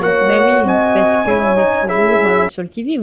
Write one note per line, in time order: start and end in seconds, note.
0.00 0.62 A#3
0.00 1.25 F#4
0.00 0.66 C#5
0.00 0.64 F#5
0.63 1.25 C4
0.63 1.25 D#5
0.63 1.88 G#5
1.25 2.49 C#4
1.25 1.56 E4
1.25 1.86 C#5
1.56 1.87 D#4
1.86 2.49 E4
1.86 2.48 G#4
1.86 2.49 E5